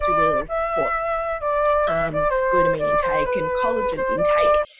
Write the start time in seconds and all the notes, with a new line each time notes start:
0.00 D5
0.48 E5
1.40 D5
1.87 E5
2.12 D5
2.30 C5
2.79 D5
3.02 C5
3.25 B4
3.96 C5
4.17 D5